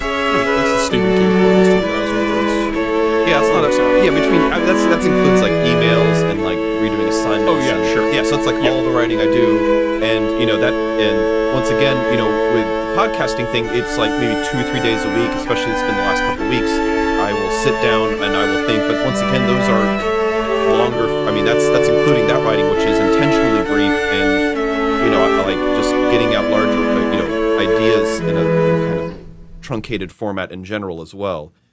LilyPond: <<
  \new Staff \with { instrumentName = "violin" } { \time 4/4 \tempo 4 = 66 e''4 d''2 cis''4 | b'8 d''16 b'16 d''2 cis''4~ | cis''2 b'4 cis''4~ | cis''2. fis''4~ |
fis''4 g''4 a''2 | fis''8 e''2~ e''8 d''4~ | d''4 e''4 fis''4 e''4 | d''2 cis''4 b'4 | }
  \new Staff \with { instrumentName = "violin" } { \time 4/4 cis''8 b'8 a'4 b'4 a'4 | fis'4 e'8 fis'8 gis'4 a'4~ | a'2 b'4 a'4~ | a'1~ |
a'4 b'4 a'4 cis''4 | d''2 cis''4 a'4~ | a'2.~ a'8 g'8 | fis'4 e'2. | }
  \new Staff \with { instrumentName = "viola" } { \time 4/4 gis'4 fis'4 e'2 | d'8 cis'8 b4 e'2~ | e'1~ | e'2. d'4~ |
d'2 e'4 a'4~ | a'4 b'4 a'8 g'8 fis'4~ | fis'4 e'4 d'4 cis'4 | d'4 b4 a4 gis4 | }
  \new Staff \with { instrumentName = "cello" } { \time 4/4 cis'4 fis4 gis4 a4 | b8 a8 gis8 fis8 e4 a4~ | a2 gis4 a4~ | a2. d'4 |
c'4 b4 cis'4 a4 | d'4 g4 a4 d4~ | d4 cis'4 d'4 a4 | b4 gis4 a4 e4 | }
>>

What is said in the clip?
All right. That's the Stephen King quote is 2,000 words. So. Yeah, that's not a, out. yeah between I- that's that's includes like emails and like redoing assignments. Oh, yeah, and, sure. Yeah, so that's like Yeah. all the writing I do, and you know that, and once again, you know, with the podcasting thing, it's like maybe two three days a week. Especially it's been the last couple weeks. I will sit down and I will think, but once again, those aren't longer. f- I mean, that's that's including that writing, which is intentionally brief and you know, like just getting out larger, uh, you know, ideas in a in a kind of truncated format in general as well.